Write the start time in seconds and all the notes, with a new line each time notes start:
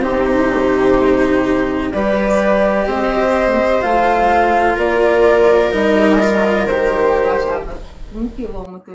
0.00 C3 D#4 G4 C5
1.91 G3 G4 B4 D5
2.85 C4 C5 D#5
3.81 A3 F4 F5
4.75 A#3 A#4 D5
5.71 G3 D#4 D#5
6.20 F4
6.66 D#3 G4 C5